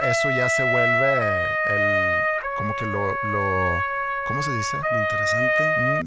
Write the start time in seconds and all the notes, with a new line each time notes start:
0.00 E5
1.20 D#5
2.42 C#5
4.82 D#5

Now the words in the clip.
eso ya se vuelve el, como que lo, lo ¿cómo se dice? Lo interesante. Mm,